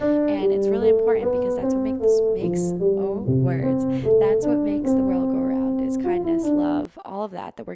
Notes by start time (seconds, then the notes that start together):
0.00 D4
0.40 G3
0.80 A3
1.21 B3
1.61 C4
1.99 A3
2.42 F3
2.79 G3
3.26 C3
3.62 C4
4.03 A3
4.42 D4
4.84 C4
6.04 F4
6.23 E4
6.43 D4